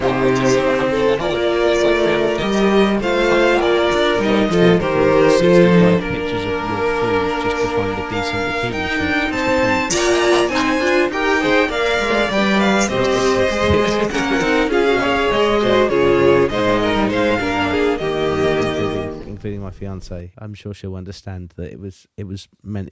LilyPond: <<
  \new Staff \with { instrumentName = "violin" } { \time 4/4 \tempo 4 = 100 c''2 d''2 | dis''4 f''4 d''4 dis''4 | c''2 ais'2~ | ais'4. f''4 g''4 a''8~ |
a''8 ais''4 gis''4 g''4 f''8~ | f''8 g''8 f''8 dis''2 fis''8~ | fis''8 f''4 dis''4 cis''4 dis''8~ | dis''8 f''4. dis''2 | }
  \new Staff \with { instrumentName = "violin" } { \time 4/4 g'4. a'8 ais'2~ | ais'4 c''4 ais'4. a'8 | ais'4 a'4 ais'2~ | ais'2.~ ais'8 c''8~ |
c''8 d''4 c''4 ais'8 c''8 d''8~ | d''4. c''2 ais'8~ | ais'8 gis'8 cis''4 c''8 gis'4 c''8 | ais'8 c''8 ais'8 gis'8 g'2 | }
  \new Staff \with { instrumentName = "viola" } { \time 4/4 dis'2 f'2 | g'4 f'2 dis'8 f'8 | g'4 f'8 dis'8 d'2~ | d'2~ d'8 dis'4.~ |
dis'8 f'4 dis'8 f'8 g'8 gis'8 ais'8~ | ais'8 b'4 g'4 gis'4 cis'8 | dis'8 f'16 fis'16 gis'4 fis'8 f'4 dis'8~ | dis'4 d'4 ais2 | }
  \new Staff \with { instrumentName = "cello" } { \time 4/4 c4 c'4 ais4 a4 | g4 a4 ais8 d'8 g8 f8 | dis4 f4 ais2~ | ais2~ ais8 dis'8 d'8 c'8~ |
c'8 ais4 c'8 d'8 dis'4 ais8 | gis8 g4 c'4 gis4 ais8 | c'8 cis'4 gis4 cis4 gis8~ | gis16 g16 gis8 ais4 dis2 | }
>>